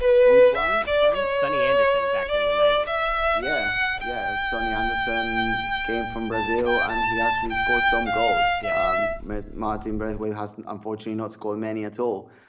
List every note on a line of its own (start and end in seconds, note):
0.00 0.55 B4
0.55 0.83 E5
0.86 1.14 D5
1.14 2.28 C#5
2.28 2.86 D5
2.86 3.42 E5
3.42 3.99 F#5
4.00 6.31 G5
6.31 6.60 A5
6.65 6.89 G5
6.89 7.46 A5
7.49 8.05 G5
8.05 8.62 F5
8.62 9.20 E5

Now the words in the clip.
Which one, Dan? Sonny Anderson back in the 90s. Yeah, yeah. Sonny Anderson came from Brazil and he actually scored some goals. Yeah. Um, Martin Braithwaite has unfortunately not scored many at all.